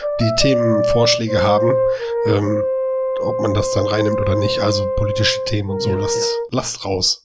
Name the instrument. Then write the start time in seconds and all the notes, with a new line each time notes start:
horn
0.00 D5
0.20 E5
0.40 D5
1.26 C5
1.99 A#4
2.44 C5
5.67 A#4